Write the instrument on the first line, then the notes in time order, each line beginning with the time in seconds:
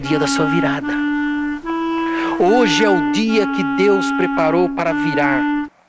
clarinet
0.03 C#4
0.80 D4
1.62 E4
2.44 D4
3.24 C#4
4.86 D4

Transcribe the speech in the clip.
dia da sua virada. Hoje é o dia que Deus preparou para virar